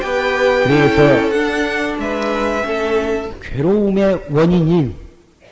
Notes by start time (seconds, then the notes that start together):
0.00 B3 G4 B4 G5
0.68 C#4 E4 A4
1.30 D4 F#5
1.97 G#3 B4 E5
2.62 A3 C#4 A4